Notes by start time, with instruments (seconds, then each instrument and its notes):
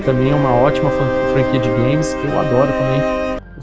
0.00 cello C3, viola D#4, violin G4 C5
2.26 cello C4, violin D#5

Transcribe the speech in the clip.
também é uma ótima franquia de games que eu adoro também o